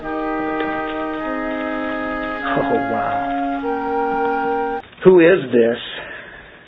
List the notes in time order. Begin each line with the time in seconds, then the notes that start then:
0.00 D#3 D#4 G4 D#5
1.18 C4 G#4
2.39 C#4 F5
3.60 A#3 A#4 G5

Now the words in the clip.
of a donkey. Oh, wow. Who is this?